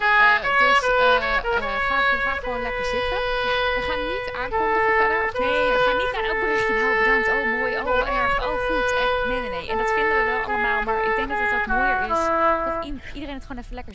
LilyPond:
\new Staff \with { instrumentName = "oboe" } { \time 4/4 \tempo 4 = 149 gis'4 cis''4 b'4 cis''8 ais'8 | cis''2 b'2~ | b'2.~ b'16 a'8.~ | a'4~ a'16 b'2 a'8.~ |
a'2.~ a'8 b'8 | cis''4 b'2. | a'2 gis'4 a'4 | gis'4 fis'4 e'2 | }